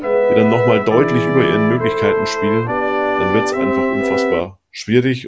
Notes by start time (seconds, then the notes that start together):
0.00 G#3 B3 B4 E5
0.87 E3 E4 G#4 D5
1.76 A3 A4 C5
2.66 B3 D4 G4 D5
3.52 C4 E5
3.98 B3